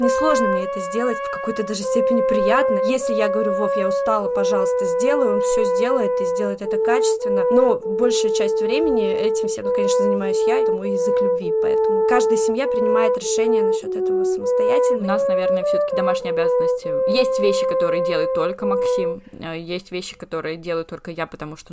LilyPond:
\new Staff \with { instrumentName = "horn" } { \time 4/4 \tempo 4 = 100 c''4 cis''2 c''4~ | c''4 cis''2 b'4~ | b'2. a'4 | b'4 a'2. |
b'4 a'4 b'4 a'4~ | a'4 b'4 a'4 fis'4 | b'4 cis''4 d''8 c''8 b'4 | c''2. b'4 | }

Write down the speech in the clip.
несложно, мне это сделать в какой-то даже степени приятно. Если я говорю, Вов, я устала, пожалуйста, сделай, он все сделает и сделает это качественно. Но большую часть времени этим всем, конечно, занимаюсь я, это мой язык любви, поэтому каждая семья принимает решение насчет этого самостоятельно. У нас, наверное, все-таки домашние обязанности. Есть вещи, которые делает только Максим, э, есть вещи, которые делаю только я, потому что,